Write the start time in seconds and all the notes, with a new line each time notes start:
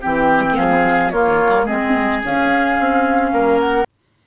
0.00 E3 C4 G4 G5
0.56 F3 G#4 F5
1.10 A#3 F4 C#5
1.65 G#3 C4 G#4 D#5
2.22 C#4 F5
2.79 C4
3.32 A#3 A#4
3.60 F#5